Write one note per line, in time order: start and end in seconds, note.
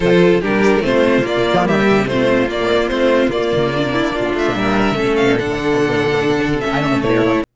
0.00 0.39 F3
0.00 0.42 F4
0.00 0.41 A4
0.00 0.41 C5
0.41 0.80 G3
0.41 0.81 D4
0.41 0.82 G4
0.41 0.84 A#4
0.80 1.22 A3
0.80 1.22 C4
0.80 1.67 F4
0.80 1.26 C5
1.22 1.63 A#3
1.22 2.05 A#3
1.22 1.67 D5
1.63 2.04 G3
1.63 2.08 G4
1.63 2.07 E5
2.05 2.47 A3
2.05 2.46 C4
2.05 3.92 F4
2.05 2.48 C5
2.47 2.89 A#3
2.47 2.90 A#3
2.47 2.88 D5
2.88 3.28 A3
2.88 3.31 C4
2.88 3.29 C5
3.28 4.31 A#3
3.28 3.72 A#3
3.28 4.35 D5
3.72 4.96 D4
3.92 4.12 E4
4.14 4.55 F4
4.34 4.54 A3
4.34 5.16 E5
4.54 4.94 G3
4.54 4.96 A#4
4.94 5.35 A3
4.94 5.37 C#4
4.94 7.44 A4
5.16 5.37 F5
5.38 6.62 D3
5.38 6.62 D4
5.38 6.60 F#5
6.60 7.44 A3
6.60 7.03 C#4
6.60 7.02 E5
7.02 7.44 E4
7.02 7.43 C#5